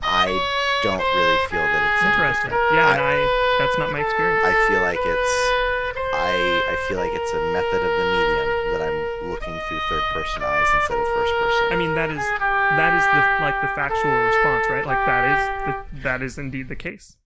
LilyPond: \new Staff \with { instrumentName = "oboe" } { \time 4/4 \tempo 4 = 121 dis''8 cis''4. c''4 gis'4~ | gis'4 ais'4 b'2 | a'2 b'2 | c''2 ais'2~ |
ais'2. dis''4~ | dis''4 d''4 ais'2~ | ais'8 gis'8 g'2. | a'2 g'2 | }